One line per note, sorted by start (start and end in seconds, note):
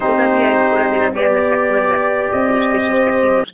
0.00 1.15 C4
0.00 1.14 D#4
0.00 1.12 G4
0.00 1.14 C5
1.14 2.30 B3
1.14 3.44 G4
1.14 2.87 D5
1.14 2.31 D5
2.31 3.44 C4
2.31 3.44 D#5
2.89 3.44 C5